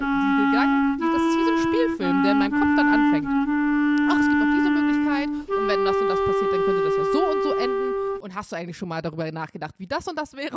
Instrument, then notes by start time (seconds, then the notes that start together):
clarinet
0.00 C#4
0.98 E4
1.99 C#4
2.49 D4
3.22 C#4
3.45 D4
5.48 G4